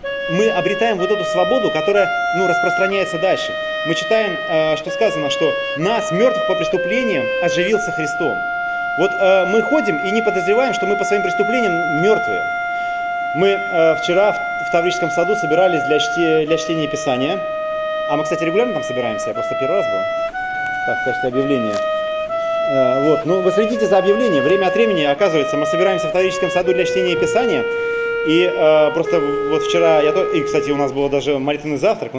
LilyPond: \new Staff \with { instrumentName = "clarinet" } { \time 4/4 \tempo 4 = 62 cis''4 dis''4 f''4 dis''4~ | dis''4 cis''4 dis''4 c''4 | f''1~ | f''1~ |
f''4 dis''2. | e''4 fis''4 dis''4 e''4 | dis''8 cis''4. dis''4 cis''8 b'8 | ais'2 gis'2 | }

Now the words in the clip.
мы обретаем вот эту свободу, которая ну, распространяется дальше. Мы читаем, э, что сказано, что нас, мертвых по преступлениям, оживился Христом. Вот э, мы ходим и не подозреваем, что мы по своим преступлениям мертвые. Мы э, вчера в, Таврическом саду собирались для, чти, для чтения Писания. А мы, кстати, регулярно там собираемся, я просто первый раз был. Так, в качестве объявления. Э, вот, ну, вы следите за объявлением. Время от времени, оказывается, мы собираемся в Таврическом саду для чтения Писания. И э, просто вот вчера, я, и, кстати, у нас был даже молитвенный завтрак, у